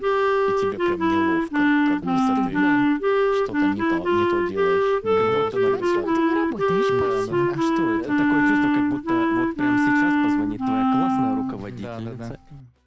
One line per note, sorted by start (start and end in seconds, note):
0.00 0.76 G4
0.76 0.97 F4
0.97 1.47 E4
1.50 2.01 D4
2.03 2.51 C4
2.51 2.99 D4
2.99 3.49 G4
3.49 3.74 D4
3.76 4.01 E4
4.02 4.52 F4
4.53 5.02 G4
5.02 5.52 A4
5.52 5.77 G4
5.78 6.03 F4
6.03 6.53 E4
6.57 7.29 G4
7.29 7.54 F4
7.54 8.04 E4
8.04 9.03 D4
9.03 9.53 E4
9.55 10.56 D4
10.56 11.57 C4